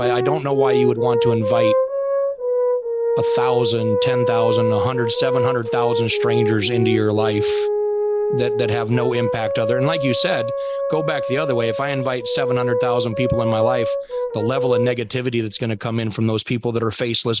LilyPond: \new Staff \with { instrumentName = "horn" } { \time 4/4 \tempo 4 = 128 fis'4 gis'4 ais'4 c''4 | cis''4 b'4 ais'2 | b'2~ b'8 ais'8 b'4 | ais'4 gis'4 fis'4 gis'4~ |
gis'2. a'8 b'8 | cis''1~ | cis''2 b'2 | cis''2 b'8 ais'8 b'4 | }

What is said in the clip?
I, I don't know why you would want to invite a thousand, ten thousand, a hundred, seven hundred thousand strangers into your life that that have no impact other. And like you said, go back the other way. If I invite seven hundred thousand people in my life, the level of negativity that's going to come in from those people that are faceless,